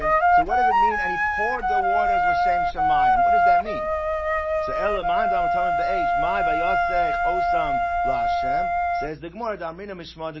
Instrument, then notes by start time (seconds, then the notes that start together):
flute
0.00 D#5
0.20 F5
0.48 F#5
0.71 A#5
0.90 G#5
1.60 F#5
1.81 F5
2.75 F#5
3.16 F5
3.64 D#5
5.01 F5